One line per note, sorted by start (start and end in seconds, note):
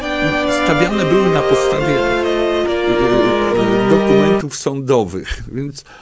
0.00 0.88 B3
0.00 0.89 D4
0.00 0.88 D5
0.00 0.46 G5
0.47 0.89 F5
0.88 1.32 C4
0.88 1.78 G4
0.88 2.63 C5
0.88 1.77 D#5
1.34 1.75 A#3
1.75 2.63 A3
1.75 3.55 F4
1.75 2.23 F5
2.23 2.66 D#5
2.63 3.11 A#3
2.63 4.40 A#4
2.63 3.55 D5
3.11 3.55 G#3
3.55 4.41 G3
3.55 4.41 G4
3.55 4.41 D#5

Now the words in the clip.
stawiane były na podstawie e, e, dokumentów sądowych, więc